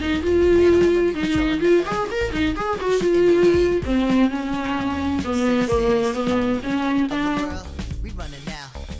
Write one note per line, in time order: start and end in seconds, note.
0.00 0.22 D#4
0.22 1.14 F4
1.14 1.60 D#4
1.60 1.83 F4
1.85 2.08 G#4
2.11 2.32 A#4
2.32 2.55 D#4
2.55 2.78 G#4
2.80 3.00 F#4
3.00 3.81 F4
3.85 4.29 C4
4.29 5.22 C#4
5.24 5.67 B3
5.67 6.13 A#3
6.13 6.60 B3
6.63 7.09 C#4
7.10 7.56 D4